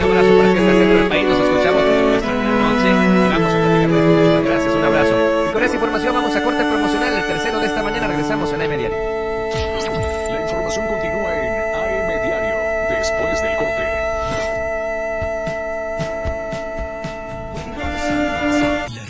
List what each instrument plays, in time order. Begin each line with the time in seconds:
0.00 cello F#3, viola F#4, violin A4 C#5
0.56 viola E4, violin G#4
1.09 cello B3, viola D4, violin F#4 D5
1.68 cello A3, viola C#4
2.20 cello G#3, viola B3, violin B4 E5
2.78 cello F#3
3.32 cello E3, viola E4, violin A4
3.88 violin G#4 D5
4.44 cello A3, violin A4 C#5
5.55 cello D4, viola D4, violin F#5
7.79 cello D3
8.88 cello A3, viola C#4, violin E5
17.76 viola D4, cello D4, violin F5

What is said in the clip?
abrazo para ti hasta el centro del país. Nos escuchamos, por supuesto, en la noche y vamos a platicar de esto y mucho más. Gracias, un abrazo. Y con esta información vamos a corte promocional. El tercero de esta mañana regresamos en AM Diario. La información continúa en AM Diario, después del corte. La